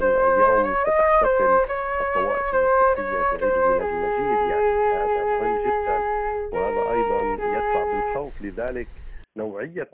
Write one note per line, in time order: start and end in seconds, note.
0.00 0.63 C5
0.63 0.84 C#5
0.84 1.23 D#5
1.23 1.66 C5
1.68 2.52 C#5
2.52 2.94 C5
2.95 3.37 C#5
3.40 3.80 C5
3.80 6.52 G#4
6.52 7.37 A#4
7.37 8.22 G#4